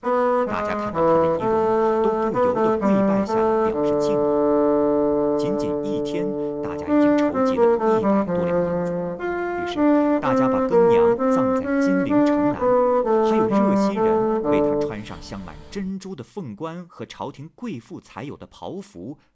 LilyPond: \new Staff \with { instrumentName = "bassoon" } { \time 4/4 \tempo 4 = 129 b4 gis4 e4 a4~ | a4 b8 a8 g4 a4 | d1~ | d2~ d8. d'4 c'16~ |
c'16 ais8 a8 g8 f2 f'16~ | f'4 d'4 c'4 ais4 | c'4 cis'4 d'4 b4 | a4 g4 a4 d4 | }